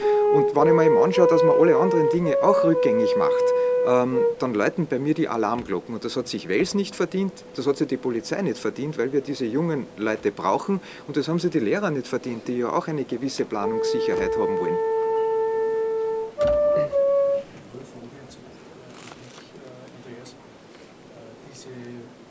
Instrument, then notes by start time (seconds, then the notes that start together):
horn
0.00 G#4
0.57 A#4
1.11 B4
1.62 A#4
2.21 C#5
2.71 B4
4.11 A#4
4.37 B4
13.61 A4
16.37 D5
16.90 C#5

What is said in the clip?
Und wenn ich mir eben anschaue, dass man alle anderen Dinge auch rückgängig macht, ähm, dann läuten bei mir die Alarmglocken. Und das hat sich Wels nicht verdient, das hat sich die Polizei nicht verdient, weil wir diese jungen Leute brauchen. Und das haben sie die Lehrer nicht verdient, die ja auch eine gewisse Planungssicherheit haben wollen. Diese